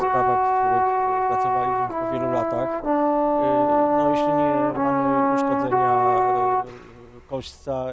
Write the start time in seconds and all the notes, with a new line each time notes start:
0.00 F#4
1.89 E4
2.83 D4
4.75 C#4
5.70 F#4